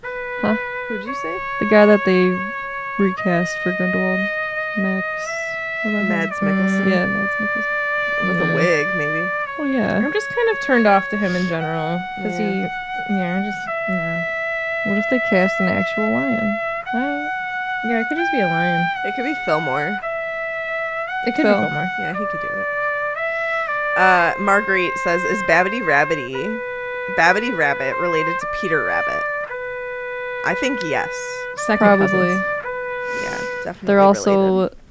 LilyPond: \new Staff \with { instrumentName = "trumpet" } { \time 4/4 \tempo 4 = 57 b'4 cis''2 dis''4~ | dis''4 e''4 d''2~ | d''4 cis''2 fis''4~ | fis''4 e''2. |
fis''4~ fis''16 g''8. fis''4 e''4 | fis''4 d''4 e''8 d''8 c''4~ | c''4 b'4. c''8 d''4 | b'2 d''4 b'4 | }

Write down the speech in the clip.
huh? Who'd you say? The guy that they recast for Grindelwald, Max. What about him? Mads Mikkelsen. Yeah, Mads Mikkelsen. With a Mm. wig, maybe. Oh yeah. I'm just kind of turned off to him in general because Yeah. he, yeah, I just no. What if they cast an actual lion? I Yeah, it could just be a lion. It could be Fillmore. It could Phil. be Fillmore. Yeah, he could do it. Uh, Marguerite says, "Is Babbitty Rabbitty, Babbitty Rabbit related to Peter Rabbit?" I think yes. Second probably. cousins. Yeah, definitely. They're also